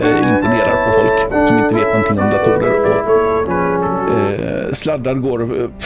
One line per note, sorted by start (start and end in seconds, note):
0.00 0.43 D4
0.00 0.43 F#4
0.00 0.21 A4
0.00 0.21 F#5
0.21 0.43 B4
0.21 0.41 G#5
0.41 0.66 C#4
0.41 1.30 E4
0.41 1.29 C#5
0.41 1.28 A5
0.66 0.88 B3
0.88 1.31 A3
1.29 1.75 D4
1.29 1.72 D4
1.29 2.16 A4
1.29 1.73 F#5
1.72 2.17 C#4
1.72 2.15 E4
1.72 2.16 E5
2.16 2.39 B3
2.16 2.63 F#4
2.16 3.04 B4
2.16 2.60 D5
2.41 2.60 A3
2.60 3.04 G#3
2.60 3.44 E4
2.60 2.83 E5
2.83 3.05 D5
3.05 3.45 A3
3.05 3.49 A4
3.05 3.48 C#5
3.44 3.89 F3
3.44 4.31 C#4
3.44 3.92 G#4
3.44 3.81 B4
3.81 4.36 A4
3.89 4.33 F#3
3.89 4.36 F#4